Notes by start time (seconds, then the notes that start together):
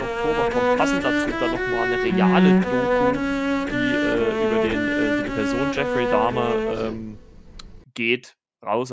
0.00 A#3
0.51 B3
0.78 C#4
1.01 D4
1.30 E4
1.56 F#4
2.09 F#3
2.63 B3
3.14 C#4
3.70 D4
4.17 A3
4.72 D4
5.27 C#4
5.76 B3
6.31 A3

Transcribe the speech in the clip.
Oktober kommt passend dazu dann nochmal eine reale Doku die äh, über, den, äh, über die Person Jeffrey Dahmer ähm, geht, raus.